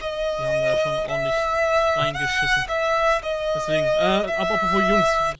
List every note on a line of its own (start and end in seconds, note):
0.00 1.07 D#5
1.09 2.13 E5
2.13 2.67 F#5
2.68 3.21 E5
3.22 4.27 D#5
4.27 5.34 E5